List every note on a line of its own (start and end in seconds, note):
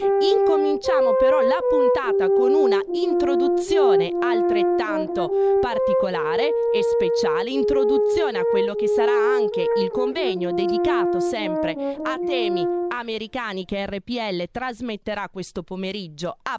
0.00 0.81 G4
0.84 1.60 C5
1.60 2.00 B4
2.03 2.85 G4
2.87 3.66 F4
3.66 4.04 G4
4.04 4.85 F4
4.85 5.06 D#4
5.07 5.27 F4
5.27 5.68 G4
5.69 6.10 C5
6.10 7.50 A#4
7.50 8.31 G#4
8.31 8.71 A#4
8.71 9.51 G#4
9.51 9.90 A#4
9.90 10.11 G#4
10.15 10.35 F#4
10.35 11.36 F4
11.36 11.74 D#4
11.74 11.94 C#4
11.96 12.15 D#4
12.15 12.96 F4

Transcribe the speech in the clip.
Incominciamo però la puntata con una introduzione altrettanto particolare e speciale, introduzione a quello che sarà anche il convegno dedicato sempre a temi americani che RPL trasmetterà questo pomeriggio a